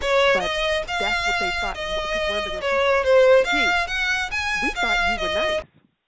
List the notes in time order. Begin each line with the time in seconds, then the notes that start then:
0.01 C#5
0.40 D#5
0.87 F5
1.74 D#5
2.61 C#5
3.04 C5
3.44 F5
3.87 F#5
4.31 G#5
4.75 F5
5.17 D#5